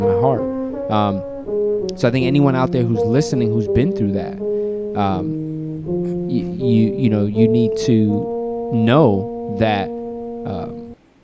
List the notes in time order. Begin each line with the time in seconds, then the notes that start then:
0.00 A#3
0.37 C4
0.72 C#4
1.46 G#3
1.80 F#3
2.20 F3
2.94 A#3
3.31 G#3
3.65 G3
4.38 G#3
5.09 D#3
5.86 F3
6.59 G3
7.34 A3
8.07 A#3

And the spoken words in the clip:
my heart. Um, so I think anyone out there who's listening, who's been through that, um, you, you you know you need to know that um,